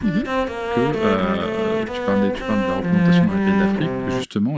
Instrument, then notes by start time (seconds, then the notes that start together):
cello
0.02 D4
0.25 C4
0.47 A#3
0.94 A3
1.20 G3
1.40 A3
1.87 B3
2.40 C4
2.82 F3
3.28 G3
3.80 C3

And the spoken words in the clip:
mm-hmm. que tu, parles tu parles de la représentation dans les pays d'Afrique, que justement